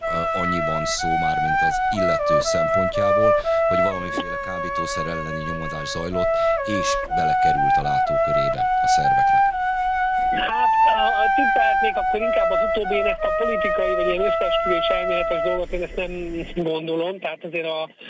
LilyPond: \new Staff \with { instrumentName = "flute" } { \time 4/4 \tempo 4 = 123 e''2 fis''4 g''8 fis''8 | e''8 d''8 e''4 d''4 e''4 | cis''1~ | cis''8 e''4 cis''4 fis''4 g''8 |
fis''8 e''4 fis''4 g''4 fis''8~ | fis''4. a''4 g''4.~ | g''8 fis''8 e''4~ e''16 fis''16 e''8 dis''4~ | dis''4 e''2. | }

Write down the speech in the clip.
annyiban szó már, mint az illető szempontjából, hogy valamiféle kábítószer elleni nyomadás zajlott, és belekerült a látókörébe a szerveknek. Hát, a tippelhetnék, akkor inkább az utóbbi, én ezt a politikai, vagy ilyen összeesküvés elméletes dolgot, én ezt nem gondolom, tehát azért a,